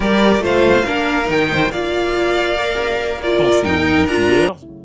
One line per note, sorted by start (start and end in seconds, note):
0.00 0.39 G3
0.00 0.40 G4
0.00 0.42 A#4
0.00 0.43 D5
0.39 0.82 A3
0.39 0.83 F4
0.39 0.85 C5
0.39 1.30 F5
0.85 1.29 A#3
0.85 1.24 D4
0.85 1.49 A#4
1.24 1.71 D#3
1.24 1.67 D#4
1.30 1.71 G5
1.51 1.71 C5
1.71 3.64 A#3
1.71 2.57 F4
1.71 3.21 D5
1.71 3.21 F5
2.57 3.21 A#4
3.22 3.63 F4
3.22 4.49 A#4
3.22 3.64 D5
3.63 4.06 D#4
3.63 4.07 D#4
3.63 4.07 G5
4.07 4.49 D4
4.07 4.49 F4
4.07 4.49 A#5